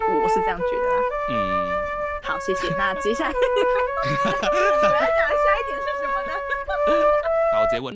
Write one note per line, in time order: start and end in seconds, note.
0.00 0.54 A4
0.58 1.10 B4
1.10 2.21 D5
2.23 3.33 C#5
3.33 3.87 B4
3.87 4.42 C#5
4.44 4.99 D5
4.99 5.27 E5
5.28 5.54 D5
5.54 6.65 C#5
6.66 7.22 D5
7.22 7.78 E5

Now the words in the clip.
我是这样觉得啦。嗯，好，谢谢。那接下来我要讲的下一点是什么呢？好，我直接问。